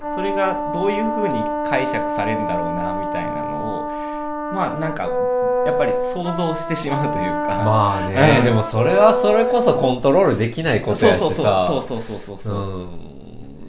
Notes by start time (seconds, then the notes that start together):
0.00 D4
5.01 B3
6.23 E4
6.88 D4
8.15 D#4
8.46 E4
8.73 B3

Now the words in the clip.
それがどういうふうに解釈されるんだろうなみたいなのをまあなんかやっぱり想像してしまうというか。まあね、うん。でもそれはそれこそコントロールできないことやしそうさそうそうそうそうそうそう、うん。